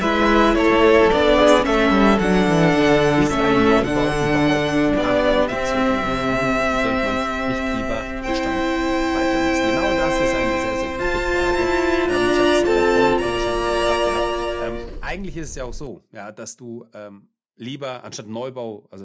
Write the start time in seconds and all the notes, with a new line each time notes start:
0.00 G#3 E4 B4 E5
0.54 A3 A4 C#5
1.09 B3 D4 D5
1.37 G#4
1.61 A3 C#4 A4 E5
1.90 G3
2.19 F#3 D4 F#5
2.47 E3
2.76 D3
3.30 A3 C#4 E5
3.82 D3 D4 F#5
4.94 B3 G4 D5
5.47 C4 E5
6.04 C3
6.59 C4
8.22 E4 C5 G5
10.97 F4 A5
11.54 E4
12.08 D4 D5 A#5
12.64 C4 A4 A5
13.17 A#3 D5 A#5